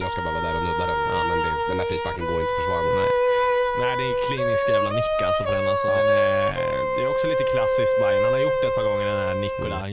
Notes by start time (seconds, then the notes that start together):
0.00 A#4
2.20 B4
4.36 C#5
4.90 D#5
5.45 C#5
6.55 C5